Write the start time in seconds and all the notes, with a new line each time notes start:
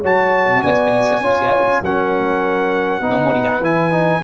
0.00 F#3 F#4 C#5 A5
0.62 B3 D5 G#5
1.20 C#4 F4 C#5
1.81 F#3 C#4 A#4 F#5
3.00 B3 D#4 B4
3.60 E3 E4 G#5
3.91 D#4